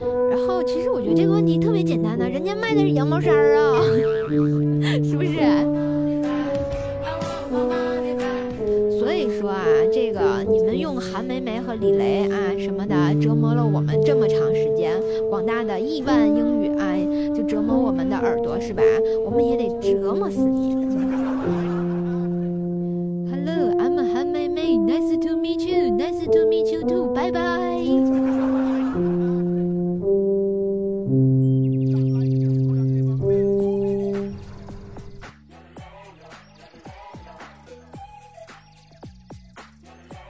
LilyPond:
\new Staff \with { instrumentName = "tuba" } { \time 4/4 \tempo 4 = 56 b4 e4 fis8 d8 a4 | d4 d'4 cis'4 b4 | gis4 a8 g16 a16 fis4 g4 | d4 a2 d'4~ |
d'8 c'8 ais8 a8 ais8 g8 c'4 | f2 f'4 e'4 | f'8 a8 b4 c'4 f4 | g4 c2 g4 | }